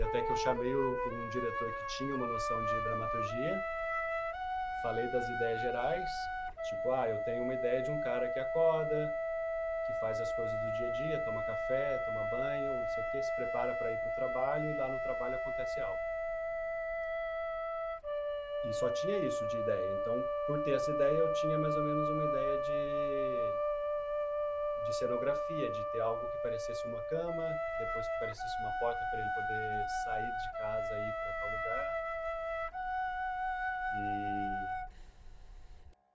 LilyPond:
\new Staff \with { instrumentName = "flute" } { \time 4/4 \tempo 4 = 55 a'8 b'8 cis''4 d''4 e''4 | fis''2 e''2~ | e''1~ | e''1~ |
e''8 d''2.~ d''8~ | d''1~ | d''4 e''4 fis''2 | e''2 fis''2 | }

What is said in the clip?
até que eu chamei um diretor que tinha uma noção de dramaturgia, falei das ideias gerais, tipo, ah, eu tenho uma ideia de um cara que acorda, que faz as coisas do dia a dia, toma café, toma banho, não sei o que, se prepara para ir para o trabalho e lá no trabalho acontece algo. E só tinha isso de ideia. Então, por ter essa ideia, eu tinha mais ou menos uma ideia de, de cenografia, de ter algo que parecesse uma cama, depois que parecesse uma porta para ele poder sair de casa e ir para tal lugar. E.